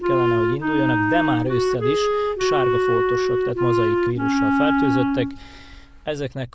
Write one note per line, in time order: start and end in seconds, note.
0.00 0.57 F4
0.57 1.46 D#4
1.46 1.76 F#4
1.77 2.36 G#4
2.36 3.53 F#4
3.53 4.13 F4
4.13 5.32 C#4